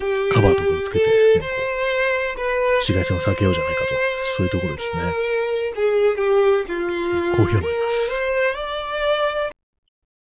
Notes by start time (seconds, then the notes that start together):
0.00 G4
0.93 A4
1.40 C5
2.37 B4
2.86 C5
4.77 A#4
5.75 G#4
6.17 G4
6.68 F4
7.61 A#4
8.09 C5
8.55 D5